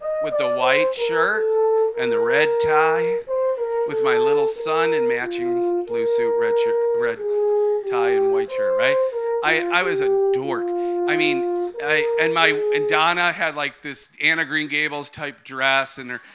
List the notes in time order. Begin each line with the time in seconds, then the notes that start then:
0.00 D#5
0.31 D5
0.62 C5
0.97 A#4
1.30 A4
1.94 A#4
3.27 C5
3.57 A#4
3.89 A4
4.56 A#4
5.21 F4
5.87 A#4
7.17 G#4
7.82 G4
8.48 C5
9.12 A#4
9.45 F4
9.81 G4
10.43 F4
11.74 A#4
12.39 G#4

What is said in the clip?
with the white shirt and the red tie with my little son in matching blue suit, red, shirt, red tie, and white shirt, right? I, I was a dork. I mean, I, and my and Donna had like this Anna Green Gables type dress, and her